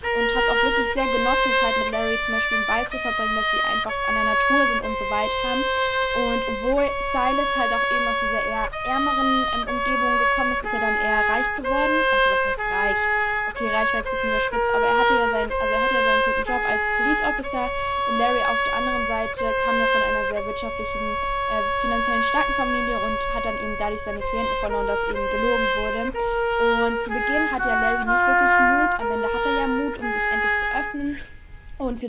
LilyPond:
\new Staff \with { instrumentName = "oboe" } { \time 4/4 \tempo 4 = 62 ais'4 c''4 d''4 dis''4 | cis''4 c''2 cis''4~ | cis''4 dis''4 cis''4 gis'4 | c''4 gis'4 cis''8 c''8 ais'4 |
c''4 gis'4 cis''2 | c''4 cis''2.~ | cis''4 c''8 ais'8 c''4 ais'4 | gis'8 fis'8 f'4 ais'4 gis'4 | }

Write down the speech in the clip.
und hat es auch wirklich sehr genossen, Zeit mit Larry zum Beispiel im Wald zu verbringen, dass sie einfach an der Natur sind und so weiter. Und obwohl Silas halt auch eben aus dieser eher ärmeren ähm, Umgebung gekommen ist, ist er dann eher reich geworden. Also was heißt reich? Okay, reich war jetzt ein bisschen überspitzt, aber er hatte ja seinen, also er hatte ja seinen guten Job als Police Officer und Larry auf der anderen Seite kam ja von einer sehr wirtschaftlichen, äh, finanziellen starken Familie und hat dann eben dadurch seine Klienten verloren, dass eben gelogen wurde. Und zu Beginn hat ja Larry nicht wirklich Mut, am Ende hat er ja Mut, um sich endlich zu öffnen und für